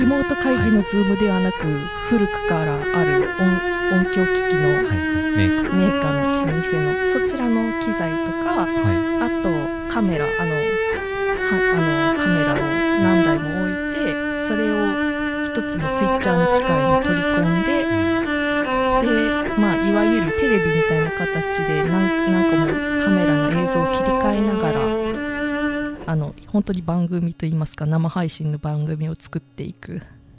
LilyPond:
\new Staff \with { instrumentName = "cello" } { \time 4/4 \tempo 4 = 74 f'4 ais'4 gis'4. fis'8 | f'4 fis'4 dis'4 cis'4 | fis'4 e'2.~ | e'8 a'4 g'8 fis'8 e'8 d'8 e'8~ |
e'8 d'2. c'8 | b8 c'8 d'8 e'4 d'8 c'8 d'8 | e'4 a'4 g'4 e'4 | d'4 c'4 a4 d'4 | }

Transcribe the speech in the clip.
リモート会議のズームではなく、古くからある音音響機器のはいはい。メーカー。メーカーの老舗のそちらの機材とかはい。あとカメラあのはあのカメラを何台も置いてそれを一つのスイッチャーの機械に取り込んでうん。で、まあ、いわゆるテレビみたいな形で何何個もカメラの映像を切り替えながらあの本当に番組といいますか生配信の番組を作っていく。